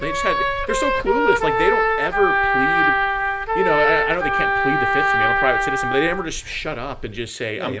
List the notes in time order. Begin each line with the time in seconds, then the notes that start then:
0.00 C#5
0.67 C5
1.05 A#4
1.40 A4
2.11 G4
3.47 A4
4.20 G4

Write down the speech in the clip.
They just had they're so clueless. Like they don't ever plead. You know, I, I know they can't plead the fifth to me. I'm a private citizen, but they never just shut up and just say I'm, you